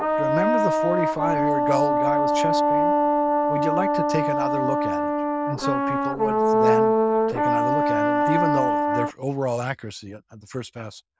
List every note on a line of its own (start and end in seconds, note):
0.00 1.16 D#4
1.16 5.57 D4
5.60 6.17 C#4
6.17 7.34 A3
7.35 9.11 D4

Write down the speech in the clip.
do you remember the 45 year old guy with chest pain? Would you like to take another look at it? And so people would then take another look at it. And even though their overall accuracy at, the first pass